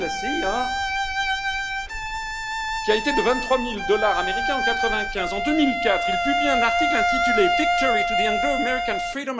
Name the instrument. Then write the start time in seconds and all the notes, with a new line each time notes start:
violin
0.00 G5
1.89 A5
3.77 G5
5.16 F5